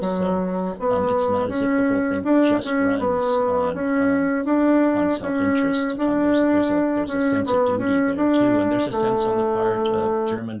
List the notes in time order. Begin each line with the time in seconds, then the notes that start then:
0.00 F#3
0.79 B3
1.48 C#4
2.24 D4
2.64 C#4
2.99 B3
3.73 C#4
4.44 D4
5.21 C#4
5.97 D4
7.07 C#4
7.45 B3
7.78 C#4
8.16 D4
8.91 A3